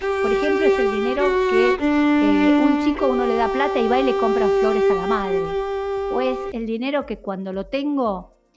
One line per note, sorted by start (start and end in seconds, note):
0.01 1.19 G4
1.19 1.78 F#4
1.78 2.97 D4
2.98 6.52 G4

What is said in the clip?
Por ejemplo, es el dinero que eh, un chico uno le da plata y va y le compra flores a la madre. O es el dinero que cuando lo tengo,